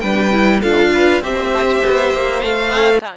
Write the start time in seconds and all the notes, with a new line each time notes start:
0.00 G3 D4 B4 G5
0.32 E4
0.60 D4 F4 A4 F5
0.94 B4
1.20 C4 G4 C5 E5
1.84 B3
2.13 A#3
2.42 A3 A4 F5